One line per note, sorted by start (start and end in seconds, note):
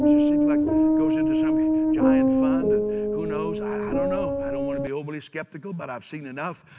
0.00 0.65 D4
0.66 1.95 D#4
1.99 2.60 C4
2.60 3.89 G#3
3.91 4.87 C#4